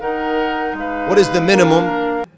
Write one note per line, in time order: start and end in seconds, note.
0.00 0.73 D#3
0.00 1.50 D#4
0.00 0.75 A#4
0.00 0.75 F#5
0.73 1.48 G#3
0.73 1.52 B4
0.73 2.24 F5
1.50 2.24 A#3
1.50 2.24 D4
1.50 2.24 A#4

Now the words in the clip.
What is the minimum